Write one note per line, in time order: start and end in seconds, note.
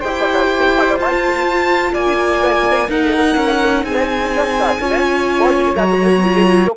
0.00 0.96 E4
0.00 0.97 G4
0.00 1.90 C5
0.00 0.96 G5
0.96 1.91 F4
0.96 2.87 F4
0.96 1.94 A5
1.93 2.88 A#3
1.93 2.88 D5
1.93 2.89 G#5
2.88 3.36 D#4
2.88 4.81 D#4
2.88 3.84 A#4
2.88 3.84 F#5
3.36 3.83 C#4
3.84 4.79 C4
3.84 4.80 G#4
3.84 5.75 G#5
4.79 5.74 C#4
4.79 5.76 F4
4.79 6.69 C#5
5.75 6.69 F#3
5.75 6.23 F#4
5.75 6.69 A#5
6.23 6.69 F4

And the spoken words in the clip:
da sua casa sem pagar mais por isso. E se tiver sem dinheiro, sem cartão de crédito, tu já sabe, né? Pode ligar do mesmo jeito que eu